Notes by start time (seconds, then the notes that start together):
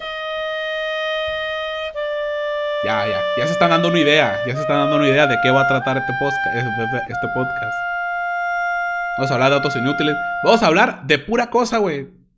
0.00 D#5
1.94 D5
4.52 D#5
5.17 F5
5.79 G5
7.10 F5